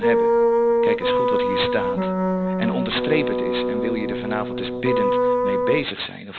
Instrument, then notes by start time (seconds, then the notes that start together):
bassoon
0.00 A#3
0.99 B3
1.94 F#3
2.91 B2
4.83 B3